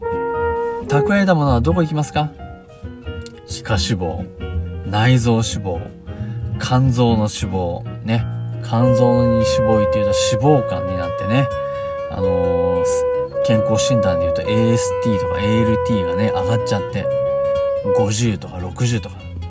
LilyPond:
\new Staff \with { instrumentName = "horn" } { \time 4/4 \tempo 4 = 106 ais'4. gis'8 ais'2~ | ais'1~ | ais'1~ | ais'2.~ ais'8 c''8~ |
c''2~ c''8 cis''4.~ | cis''4. b'2 cis''8~ | cis''4. b'2~ b'8~ | b'2 cis''4. b'8 | }